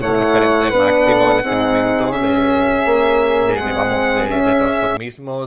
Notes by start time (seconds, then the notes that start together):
0.00 A3 E4 C#5 F#5
0.70 B3 D4 B4
1.05 A4
1.42 C4 D#4 G#4
2.11 C#4 E5
2.85 A#3
3.55 G#3 C4 F#5
4.27 C#4 E5